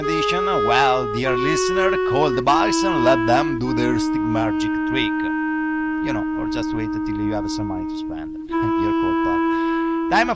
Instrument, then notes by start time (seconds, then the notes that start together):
clarinet
0.00 G#4
1.23 F#4
2.46 E4
3.61 D#4
8.48 E4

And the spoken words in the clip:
Edition, well, dear listener, call the bugs and let them do their stigmagic trick. You know, or just wait until you have some money to spend. your call, pal. Time